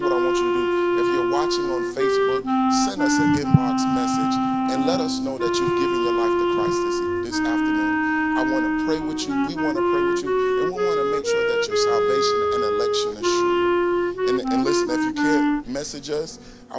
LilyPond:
\new Staff \with { instrumentName = "clarinet" } { \time 4/4 \tempo 4 = 123 f'1 | g'4 c'4 d'4 c'4~ | c'2. f'4~ | f'2. dis'4~ |
dis'2. cis'8 dis'8 | f'4 fis'4 gis'4 ais'4 | gis'2. f'4~ | f'4 fis'8 c'8 f'8 dis'8 d'4 | }